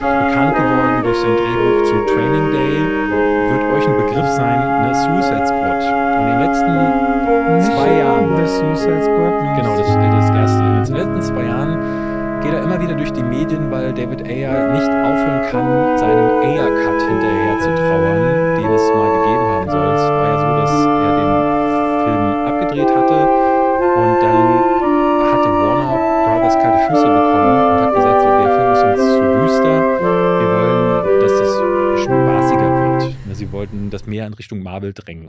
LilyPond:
<<
  \new Staff \with { instrumentName = "flute" } { \time 4/4 \tempo 4 = 58 f''8 dis''8 cis''2 c''4 | f''1 | dis''2~ dis''8 cis''4.~ | cis''2 e''4 fis''4 |
gis''2 a''4 f''4~ | f''2 g''4 a''4 | ais''4 a''8 g''8 f''4 g''8 f''8 | e''4 d''2 c''4 | }
  \new Staff \with { instrumentName = "flute" } { \time 4/4 gis'4 ais'2 gis'4~ | gis'2. ais'4~ | ais'8 gis'4. fis'8 e'4.~ | e'2 gis'4 b'4~ |
b'8 a'8 b'4 cis''4 d''4~ | d''2 c''2 | d''4 e''4 d''2 | c''2 b'4 g'4 | }
  \new Staff \with { instrumentName = "clarinet" } { \time 4/4 cis'8 dis'8 f'4 dis'2 | cis'1~ | cis'4. c'4 gis4.~ | gis2 cis'4 dis'4 |
e'2. a'4~ | a'2 g'4 f'4~ | f'4 e'4 a'4 g'4~ | g'4 a'4 g'8 f'8 e'4 | }
  \new Staff \with { instrumentName = "tuba" } { \time 4/4 cis'8 c'8 ais8 gis8 g4 gis4 | cis4 cis'4. c'8 ais8 gis8 | fis8 gis4 gis,4 cis4.~ | cis2 cis'4 b8 a8 |
gis8 fis8 e4 a4 d4 | d'2 e'4 f'8 e'8 | d'4 cis'4 d'8 c'8 b4 | c'4 f4 g4 c4 | }
>>